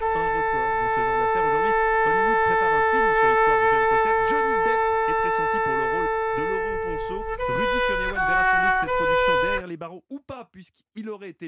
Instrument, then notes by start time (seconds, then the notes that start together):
oboe
0.00 A4
7.38 B4
8.14 F#4
8.86 B4